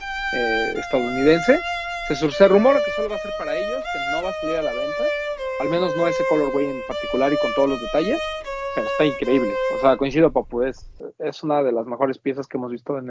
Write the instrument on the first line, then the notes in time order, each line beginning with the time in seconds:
violin
0.00 G5
0.74 F5
2.31 D5
3.09 D#5
3.84 F5
4.22 D#5
4.60 D5
5.37 C5
6.91 D5
7.66 D#5
8.44 C#5
9.23 C5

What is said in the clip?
eh, estadounidense. Se, se rumora que solo va a ser para ellos, que no va a salir a la venta, al menos no ese colorway en particular y con todos los detalles pero está increíble. O sea, coincido, Papu, es, es una de las mejores piezas que hemos visto en